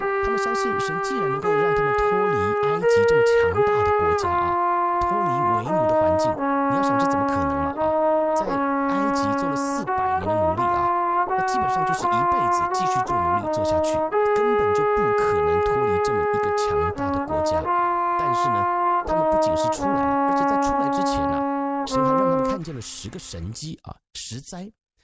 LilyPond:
\new Staff \with { instrumentName = "trombone" } { \time 4/4 \tempo 4 = 85 g'2 gis'2 | ais'4 gis'4 f'2 | dis'4 cis'2 dis'4 | cis'2 fis'8 dis'8 f'4 |
fis'4 f'4 fis'8 f'8 dis'4 | gis'1 | cis'8 dis'8 f'2 dis'4 | cis'2. c'4 | }